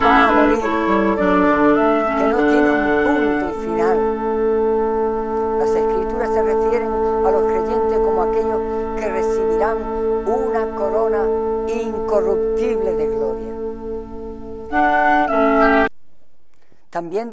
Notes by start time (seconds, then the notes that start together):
0.00 A3 C#4 E4 A4
0.26 D4 B4
0.58 E4 A4 C#5
0.87 G3
1.16 F#3 D4 D5
1.48 D3
1.75 A3 E5
2.06 C#4
2.34 D3 D4 F#5
3.49 A3 C#4 E5
14.70 D4 F#5
15.28 A3 C#4 E5
15.60 G4